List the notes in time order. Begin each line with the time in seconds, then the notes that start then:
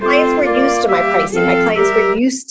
0.00 A3 C4 F4 C5
0.44 A#3 D5
0.87 G3 G4 E5
1.32 F3 C4 A4 F5
1.73 G3 G4 A#4 E5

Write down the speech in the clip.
clients were used to my pricing. My clients were used